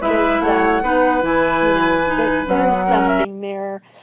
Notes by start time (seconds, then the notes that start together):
0.00 G#3 E4 B4 E5
0.40 A3 C#5 F#5
0.82 B3 D#4 B4
1.21 E3 E4 G#5
2.06 D#4
2.46 F#3 C#4 F#5
2.65 B3
2.86 C#4 A#4
3.08 E5